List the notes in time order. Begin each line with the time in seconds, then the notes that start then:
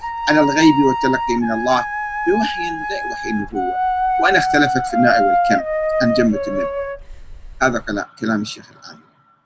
0.00 A#5
1.40 G#5
3.52 F#5
4.88 F5
5.58 D#5
6.30 C#5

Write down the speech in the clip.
على الغيب والتلقي من الله. بوحي غير وحي النبوة وان اختلفت في النوع والكم عن جنبه النبي. هذا كلام الشيخ العامي